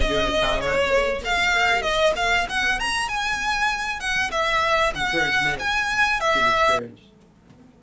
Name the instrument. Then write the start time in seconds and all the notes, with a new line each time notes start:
violin
0.00 D#5
0.60 C#5
1.24 F5
1.82 D#5
2.16 F5
2.49 F#5
2.79 A#5
3.08 G#5
4.00 F#5
4.31 E5
4.95 F#5
5.59 G#5
6.20 E5